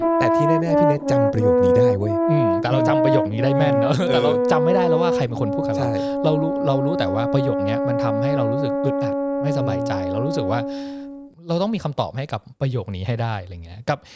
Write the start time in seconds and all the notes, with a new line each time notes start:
0.00 E4
0.66 D4
1.00 C#4
1.32 B3
2.00 E4
2.63 D#4
3.30 C#4
3.96 B3
5.29 C#4